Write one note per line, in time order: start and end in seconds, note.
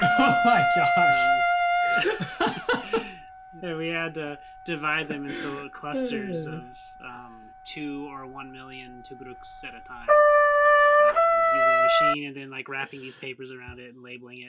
0.00 2.03 F5
2.03 10.05 F#5
10.08 11.11 D5
11.15 12.14 E5